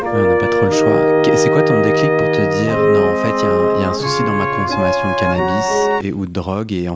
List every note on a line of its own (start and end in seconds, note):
0.00 2.67 A#3
0.00 0.66 A#3
0.00 0.67 F4
0.00 0.69 D5
0.66 2.66 D#3
0.66 2.67 G4
0.66 4.00 D#5
2.67 3.99 G#3
2.67 4.02 C4
2.67 4.66 G#4
3.99 4.65 C#3
3.99 5.36 F4
3.99 4.67 C#5
4.66 5.36 C#4
4.66 6.00 C#5
4.66 5.35 G#5
5.35 5.68 F#3
5.35 6.01 F#4
5.35 6.01 A#5
5.68 6.01 G#3